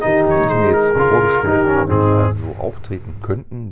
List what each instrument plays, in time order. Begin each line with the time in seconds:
0.00 tuba D#3, trombone D#4, horn G4, trumpet D#5
0.29 trumpet C#5
0.47 tuba G#3, horn G#4, trumpet C5
0.72 trumpet A#4
0.95 tuba C#3, trombone F4
1.42 tuba D#3, trombone D#4, horn G4
1.65 trombone C#4
1.87 tuba G#2, trombone C4, horn D#4, trumpet G#4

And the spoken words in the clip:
die ich mir jetzt vorgestellt habe, die also auftreten könnten.